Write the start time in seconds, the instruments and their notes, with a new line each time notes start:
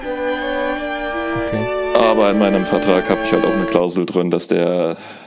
0.00 cello B3, viola D4, violin B4 G5
0.40 violin C#5
0.77 cello A#3, violin D5
1.12 viola E4
1.51 cello A3, viola F#4, violin A5
2.27 viola E4, violin G5
2.67 viola D4
3.03 viola E4, violin C#5